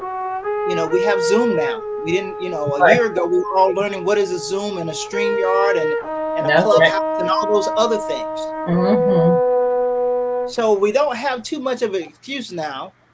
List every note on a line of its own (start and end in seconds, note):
0.00 0.43 F#4
0.43 0.88 G#4
0.90 1.77 A#4
1.77 5.12 G#4
5.12 6.01 A#4
6.02 8.71 D#4
8.73 10.52 B3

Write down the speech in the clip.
you know we have Zoom now. We didn't, you know, a right. year ago we were all learning what is a Zoom and a StreamYard and and a That's Clubhouse right. and all those other things. Mm-hmm. So we don't have too much of an excuse now